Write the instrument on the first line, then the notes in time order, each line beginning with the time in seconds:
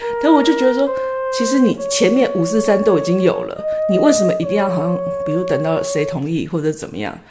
horn
0.00 A#4
0.85 C5
1.76 C#5
3.55 D#5
4.42 C#5